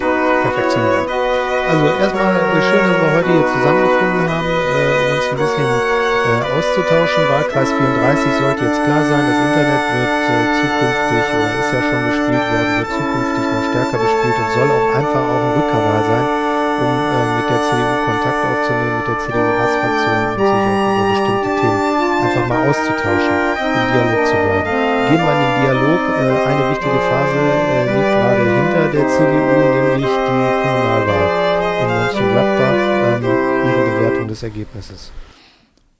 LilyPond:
<<
  \new Staff \with { instrumentName = "violin" } { \time 4/4 \tempo 4 = 56 b'8 cis''8 dis''4 cis''4 b'4 | dis''4 fis''4 d''4 e''4 | fis''2.~ fis''8 g''8 | a''2 fis''2~ |
fis''2 g''4 ais''4 | a''4 g''2 f''4 | dis''4 d''2 c''4 | dis''4 d''8 dis''16 f''16 d''4 c''4 | }
  \new Staff \with { instrumentName = "trumpet" } { \time 4/4 fis'4 b'4 ais'4 fis'4 | b'4 cis''4 b'4 a'4~ | a'1~ | a'4 cis''4 d''2~ |
d''1~ | d''8. c''16 ais'4 dis''4. d''8~ | d''8 c''4. b'4 g'4 | c''2 b'4 g'4 | }
  \new Staff \with { instrumentName = "saxophone" } { \time 4/4 dis'8 e'8 fis'2 dis'4 | fis'2. e'4 | d'1 | e'4 a'2.~ |
a'2 d'4 g'4~ | g'8 f'8 dis'8 f'8 dis'8 d'8 c'8 d'8 | dis'8 g'8 gis'8 d'8 g'8 f'8 dis'4 | g'4 gis'4 g'8 f'8 e'4 | }
  \new Staff \with { instrumentName = "bassoon" } { \time 4/4 b2 fis4 b,4 | b4 ais4 b4 cis'4 | d'2 d4 d'4 | cis'4 a4 d'2~ |
d'2 ais8 a8 g4 | d'4 dis'8 d'8 c'8 ais8 a8 b8 | c'4 f4 g4 c4 | c'4 f4 g4 c4 | }
>>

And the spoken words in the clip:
perfektionieren. Also erstmal äh, schön, dass wir heute hier zusammengefunden haben, äh, um uns ein bisschen äh, auszutauschen. Wahlkreis 34 sollte jetzt klar sein. Das Internet wird äh, zukünftig oder ist ja schon bespielt worden, wird zukünftig noch stärker bespielt und soll auch einfach auch ein Rückkanal sein, um äh, mit der CDU Kontakt aufzunehmen, mit der CDU-Ratsfraktion und sich auch über bestimmte Themen einfach mal auszutauschen, im Dialog zu bleiben. Gehen wir in den Dialog. Äh, eine wichtige Phase liegt gerade hinter der CDU, nämlich die Kommunalwahl in Mönchengladbach. Ähm, Ihre Bewertung des Ergebnisses?